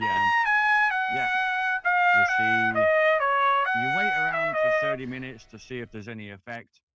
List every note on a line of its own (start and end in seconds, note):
0.00 0.45 A#5
0.45 0.90 G#5
0.90 1.81 F#5
1.84 2.28 F5
2.28 2.73 F#5
2.74 3.19 D#5
3.19 3.65 C#5
3.65 4.32 F#5
4.32 4.53 E5
4.53 4.98 D#5